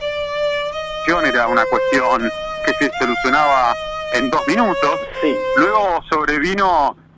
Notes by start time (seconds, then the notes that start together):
0.00 D5
0.72 D#5
1.45 C5
2.19 D#5
2.92 F5
3.63 D#5
4.37 C#5
5.14 C5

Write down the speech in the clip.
era una cuestión que se solucionaba en dos minutos. Sí. Luego sobrevino